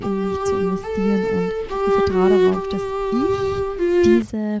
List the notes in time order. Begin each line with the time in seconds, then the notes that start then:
0.02 G4
0.83 A4
1.69 G4
2.10 F#4
2.53 G4
3.78 F4